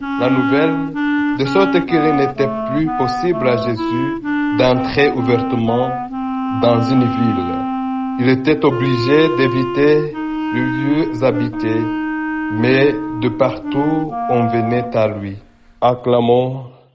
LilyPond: \new Staff \with { instrumentName = "clarinet" } { \time 4/4 \tempo 4 = 128 cis'2 d'4 cis'4 | b4 a4 b4 a4 | e'4 d'4 c'8 b8 c'4 | b4 c'2.~ |
c'2~ c'8 f'4.~ | f'4. dis'2~ dis'8 | d'8 dis'2.~ dis'8~ | dis'4 d'4 ais2 | }